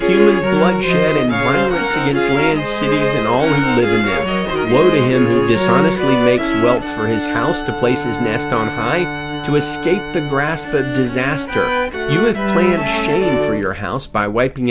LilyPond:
<<
  \new Staff \with { instrumentName = "violin" } { \time 4/4 \tempo 4 = 141 cis''2 dis''4 f''4 | fis''4 f''4 dis''2 | fis''4 f''4 dis''2 | cis''2 d''4 e''4 |
fis''1~ | fis''1~ | fis''2. g''4 | fis''4 e''2 d''4 | }
  \new Staff \with { instrumentName = "violin" } { \time 4/4 gis'4 ais'4 c''4 cis''8 c''8 | ais'4 gis'8 ais'8 c''2 | ais'4 gis'8 cis''4 c''16 ais'16 c''4 | gis'4 ais'4 b'4 a'4~ |
a'1~ | a'1~ | a'2. b'4 | fis'4 b'4 a'2 | }
  \new Staff \with { instrumentName = "viola" } { \time 4/4 f'4 fis'2 gis'4 | cis'8 dis'8 f'8 fis'8 gis'2 | cis'8 dis'8 f'8 fis'16 gis'16 ais'8 fis'8 dis'8 gis'16 fis'16 | f'4 fis'2 e'4 |
d'1~ | d'1~ | d'1~ | d'2 cis'4 fis'4 | }
  \new Staff \with { instrumentName = "cello" } { \time 4/4 cis'4 fis4 f8 dis8 cis4 | ais8 c'8 cis'4 gis2 | ais8 c'8 cis'8 ais8 fis8 dis8 gis4 | cis4 fis4 b4 cis'4 |
d'2 d2~ | d1~ | d4 d'4 cis'4 b4 | a4 g4 a4 d4 | }
>>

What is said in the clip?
human bloodshed and violence against lands, cities, and all who live in them. Woe to him who dishonestly makes wealth for his house to place his nest on high, to escape the grasp of disaster. You have planned shame for your house by wiping